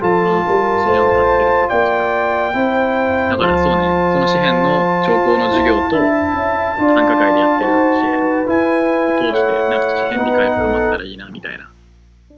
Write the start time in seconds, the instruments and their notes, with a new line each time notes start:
0.00 tuba F3, trombone F4, horn A4, trumpet A5
0.46 tuba G3, horn A#4
0.84 tuba A3, horn C5
1.69 tuba A#3, horn D5, trumpet G5
2.53 tuba C4, trombone E4, horn C5
3.39 tuba F3, trombone F4, trumpet A5
5.07 tuba F4
5.50 tuba E4
5.91 tuba D4, trombone E4, horn E5
6.33 tuba C#4
6.77 tuba D4, trombone F4, horn D5
7.58 tuba D#4, trombone F#4, horn C5
8.04 horn B4
8.46 trombone E4, tuba E4, trumpet G#5
9.29 tuba A3, horn C#5, trumpet F#5
10.13 tuba B3, trombone D#4, horn B4
10.57 horn A4